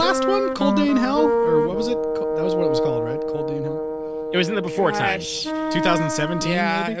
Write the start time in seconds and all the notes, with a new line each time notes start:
0.00 C4
0.58 G3
0.86 G#3
1.14 A#3
1.69 D#3
5.44 D#4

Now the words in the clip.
last one? Cold Day in Hell, or what was it? That was what it was called, right? Cold Day in Hell. It was in the before times. 2017. Yeah, maybe?